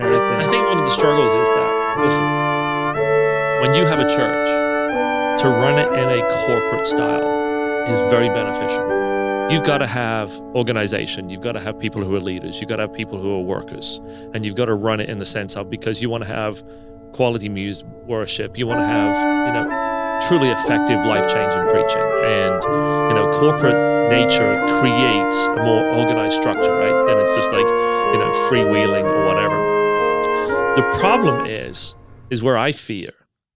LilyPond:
<<
  \new Staff \with { instrumentName = "trumpet" } { \time 4/4 \tempo 4 = 61 d''4 cis''4 d''4 e''4 | fis''4 g''8 fis''8 e''4 fis''4~ | fis''4 g''4 e''2~ | e''1~ |
e''2. fis''4 | a''4 fis''4 e''4 d''4 | f''2 g''4 f''8 dis''8 | cis''4 dis''8 cis''8 c''4 ais'8 c''16 cis''16 | }
  \new Staff \with { instrumentName = "horn" } { \time 4/4 ais'4 a'2 cis''4 | d''4 b'4. a'4. | b'2 a'2~ | a'1~ |
a'1~ | a'4. d''8 cis''4 a'4 | d''4 ais'2 c''4 | ais'2 gis'2 | }
  \new Staff \with { instrumentName = "trombone" } { \time 4/4 g'8 f'8 e'4 f'4 a'4~ | a'4 d'4 e'4 d'4~ | d'2 cis'2~ | cis'1~ |
cis'2. d'4 | e'4 d'8 a'4 g'8 f'4 | ais'4 f'4 dis'4 c'4 | f'4 dis'2 f'8 cis'8 | }
  \new Staff \with { instrumentName = "tuba" } { \time 4/4 g4 a4 d4 a4 | d'4 b4 cis'4 d'4 | b4 g4 a2~ | a1~ |
a2. d'4 | cis'4 d'8 fis8 a4 d4 | d'8 c'8 d'4 dis'4 a4 | ais8 gis8 g8 dis8 gis8 ais8 cis'8 ais8 | }
>>